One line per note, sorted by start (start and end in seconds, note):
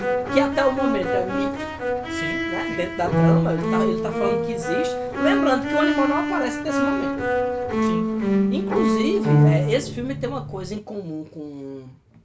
0.00 0.26 B3
0.27 0.52 C#4
0.52 0.76 D#4
0.76 1.02 C#4
1.03 1.28 B3
1.28 1.53 C#4
1.55 1.79 D#4
1.79 2.03 B3
2.03 3.06 E4
3.10 3.62 E3
3.62 4.11 A3
4.11 4.62 A#3
4.62 5.13 B3
5.15 5.64 C#4
5.64 6.66 D4
6.67 7.18 C#4
7.19 7.70 B3
7.71 8.20 A3
8.20 8.71 G3
8.74 9.25 A3
9.25 9.76 D3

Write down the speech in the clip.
que até o momento é mítico, Sim. né? sim. Dentro da trama, ele tá, ele tá falando que existe. Lembrando que o animal não aparece nesse momento. Sim. Inclusive, é, esse filme tem uma coisa em comum com